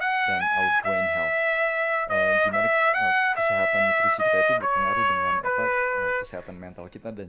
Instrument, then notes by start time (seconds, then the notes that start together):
trumpet
0.00 F#5
0.40 G#5
0.84 E5
2.09 D#5
2.52 E5
2.93 F#5
3.35 E5
4.18 D#5
4.61 C#5
5.43 B4